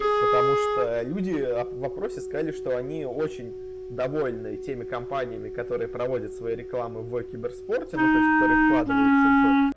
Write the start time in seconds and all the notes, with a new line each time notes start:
0.00 G#4
0.86 F#4
7.94 D#4
8.85 C#4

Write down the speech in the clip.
потому что люди в вопросе сказали, что они очень довольны теми компаниями, которые проводят свои рекламы в киберспорте, ну то есть которые вкладываются в